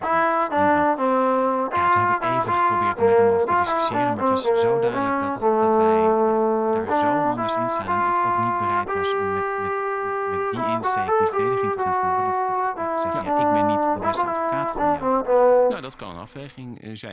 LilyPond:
\new Staff \with { instrumentName = "trombone" } { \time 4/4 \tempo 4 = 122 e'4 d'4 c'4. f'8~ | f'8 e'8 f'4 ais4 f'8 e'8 | d'8 c'8 ais4 cis'4 a4~ | a2 d'4 e'4 |
f'2 g'2~ | g'4. e'8 fis'8 a'8 g'4 | fis'2 e'4 d'4~ | d'8 e'16 f'16 e'4 d'8 c'8 b4 | }